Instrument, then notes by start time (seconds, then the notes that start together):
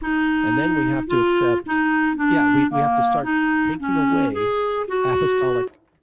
clarinet
0.01 D#4
1.07 F4
1.66 D#4
2.16 D4
2.70 A#3
3.23 D#4
3.79 C#4
4.32 G#4
4.87 F#4